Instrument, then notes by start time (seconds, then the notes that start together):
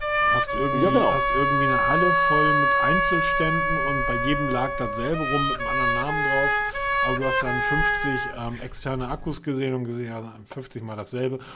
oboe
0.00 D5
0.46 C#5
5.12 D#5
5.58 C#5
6.06 G#4
6.73 C#5
7.20 C5
7.44 G#4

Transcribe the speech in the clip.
Hast irgendwie, Ja, genau. hast irgendwie eine Halle voll mit Einzelständen und bei jedem lag dasselbe rum mit einem anderen Namen drauf. Aber du hast dann 50 ähm, externe Akkus gesehen und gesehen, ja, 50 mal dasselbe.